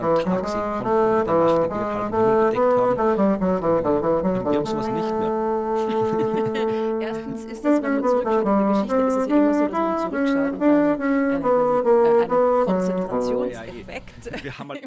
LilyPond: \new Staff \with { instrumentName = "bassoon" } { \time 4/4 \tempo 4 = 142 e8 fis8 gis4 a4 e4 | gis4 a4 b4 a8 g8 | fis8 e8 d8 e8 fis8 d8 a4~ | a1~ |
a2 d'8 cis'8 b8 a8 | g4 c'4 d'4 e'4 | cis'4 d'4 cis'4 b4 | ais4 b4 fis4 b,4 | }